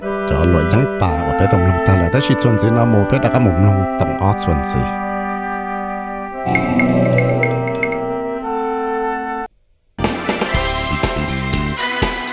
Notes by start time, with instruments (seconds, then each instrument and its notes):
0.00 bassoon G3, clarinet G4, oboe B4, flute E5
1.04 bassoon A3, clarinet C4, oboe A4, flute F5
1.56 flute E5
2.10 bassoon B3, clarinet D4, flute D5
2.61 oboe G4
3.15 bassoon C4, flute E5
3.70 clarinet C4
4.18 bassoon G3, clarinet B3, flute D5
6.30 bassoon C4, clarinet C4, flute E5
7.35 bassoon A#3
8.41 bassoon A3, oboe A4, flute F#5